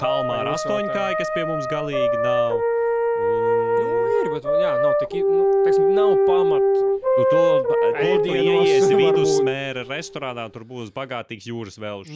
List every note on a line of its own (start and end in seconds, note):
0.00 1.91 D#5
1.92 2.50 D5
2.50 4.42 A#4
4.44 5.08 D5
5.10 7.02 G4
7.02 7.64 C5
7.64 7.96 A#4
7.96 8.27 G#4
8.29 9.57 G4